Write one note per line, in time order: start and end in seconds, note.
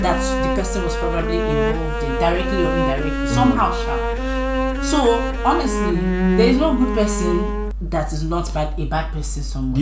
0.00 0.59 C4
0.59 1.19 A#3
1.21 1.75 A3
1.75 2.34 A#3
2.38 2.97 C4
2.99 3.58 C#4
3.59 4.16 A#3
4.16 4.76 C4
4.76 5.05 C#4
5.07 5.34 C4
5.34 5.64 A#3
5.64 5.93 G#3
5.93 6.52 F#3
6.53 7.71 G#3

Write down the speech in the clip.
that the person was probably involved in, directly or indirectly, Mm-hmm. somehow. Sha. So honestly, there is no good person that is not bad a bad person somewhere.